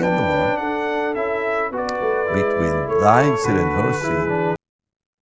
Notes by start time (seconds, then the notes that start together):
0.00 B3 D4 B4 G5
0.31 C#4
0.57 D4 A4 F#5
1.14 C#4 E4 E5
1.71 B3 F#4 B4 D5
2.00 A3
2.26 G#3 E4
2.87 A3 A4 C#5
3.43 D3 F#4 B4
4.01 E3 E4 G#4
4.28 D4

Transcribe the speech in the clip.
and the woman, between thy seed and her seed.